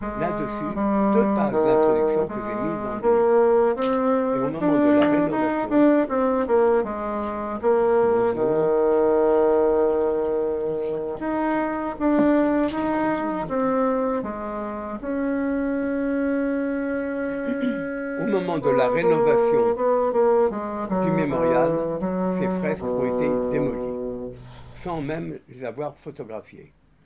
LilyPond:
\new Staff \with { instrumentName = "bassoon" } { \time 4/4 \tempo 4 = 79 gis4 g4 dis4 gis4 | ais4 c'4 d'4 dis'8 d'8 | c'8 ais8 gis4 ais4 dis4~ | dis2~ dis8. dis'4 d'16~ |
d'8. dis'4 c'4 gis4 cis'16~ | cis'1~ | cis'8 b8 ais4 b8 ais8 gis8 fis8 | e4 fis4 b,2 | }